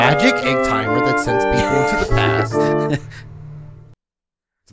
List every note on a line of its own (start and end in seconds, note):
0.00 0.42 B3
0.00 0.43 G#4
0.00 0.41 D5
0.00 0.42 F5
0.42 0.83 C4
0.42 0.85 G4
0.42 0.73 C5
0.42 0.83 E5
0.78 1.24 A4
0.78 0.83 A#4
0.78 1.25 F5
0.86 1.27 D4
0.86 1.24 F4
1.24 1.69 G3
1.24 2.07 D4
1.24 1.68 A#4
1.24 1.65 G5
1.65 2.09 A3
1.65 2.06 A4
1.65 2.06 F5
2.06 2.50 A2
2.06 2.49 C#4
2.06 2.47 G4
2.06 2.51 E5
2.50 2.92 D3
2.50 2.94 A3
2.50 2.92 F4
2.50 2.92 D5